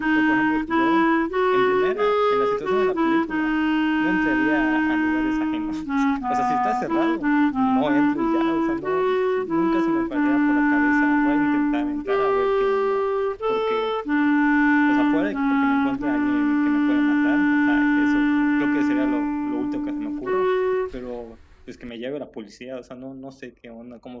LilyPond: \new Staff \with { instrumentName = "clarinet" } { \time 4/4 \tempo 4 = 92 dis'4 e'4 fis'4 gis'4 | fis'8 e'8 dis'2.~ | dis'4 cis'8 b4 e'8 d'8 c'8 | d'8 e'4 fis'4 e'4 d'8~ |
d'2~ d'8 g'4.~ | g'8 a'4 d'2 cis'8~ | cis'8 d'2.~ d'8~ | d'2. fis'4 | }